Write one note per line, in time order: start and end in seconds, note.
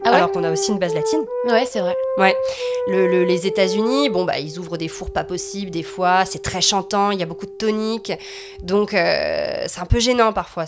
0.00 0.83 G4
0.85 1.27 A4
1.27 1.69 B4
1.72 2.57 C5
2.57 3.42 B4
3.42 4.28 A4
4.28 9.42 G4